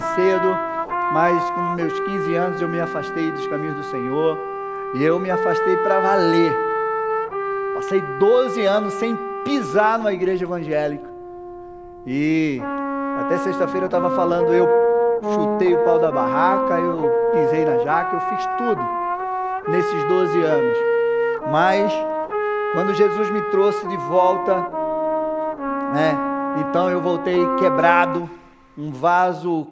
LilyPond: \new Staff \with { instrumentName = "trombone" } { \time 4/4 \tempo 4 = 68 e'4 f'4 g'2~ | g'2 a'2~ | a'16 g'2. f'8.~ | f'2~ f'16 cis'4. c'16~ |
c'16 ais4 gis8 ais8 c'4 ais8.~ | ais16 fis'4 f'8 fis'8 gis'4 ais'8.~ | ais'16 dis'4 gis'4.~ gis'16 f'4 | dis'4 cis'2 c'4 | }